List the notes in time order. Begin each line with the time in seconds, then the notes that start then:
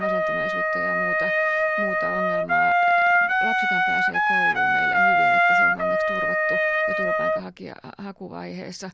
0.00 D#5
2.48 F5
3.28 F#5
4.13 G#5
4.55 F#5
4.94 F5
5.78 D#5